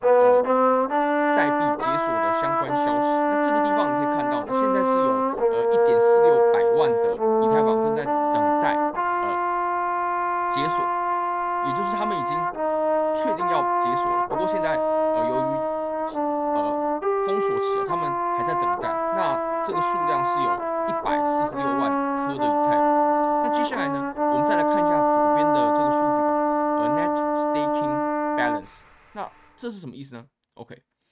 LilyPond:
\new Staff \with { instrumentName = "trombone" } { \time 4/4 \tempo 4 = 67 b8 c'8 d'4 e'4 d'4~ | d'4 c'4 ais2 | a4 d'4 f'2~ | f'2 dis'4 f'4 |
dis'2 d'4 g'4 | f'4 e'4 f'4 e'8 d'8 | cis'4 d'4. cis'8 d'4~ | d'1 | }